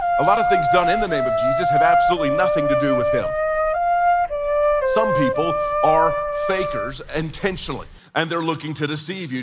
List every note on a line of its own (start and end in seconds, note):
0.00 1.07 F5
1.08 1.60 E5
1.60 2.14 F5
2.15 3.20 D5
3.20 3.74 D#5
3.74 4.27 F5
4.29 4.81 D5
4.81 5.34 C5
5.34 6.94 D5